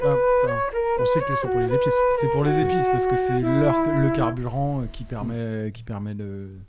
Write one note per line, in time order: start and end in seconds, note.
0.00 0.46 B4
0.46 0.71 C#5
0.73 0.97 A#4
0.97 1.19 B4
1.19 1.43 C#5
1.43 1.67 F#4
1.68 2.17 B4
2.17 2.41 A#4
2.43 3.40 F#4
3.40 4.37 E4